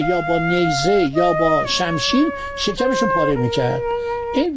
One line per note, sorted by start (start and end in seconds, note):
0.00 1.09 F5
1.13 1.64 D#5
1.64 2.75 C#5
2.77 3.33 C5
3.34 4.45 A#4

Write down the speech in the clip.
یا با نیزه یا با شمشیر شکمشو پاره می‌کرد. این